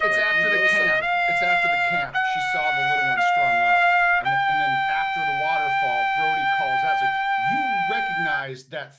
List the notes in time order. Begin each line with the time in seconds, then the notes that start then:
0.00 D#5
1.01 F5
2.13 F#5
3.16 F5
4.24 G5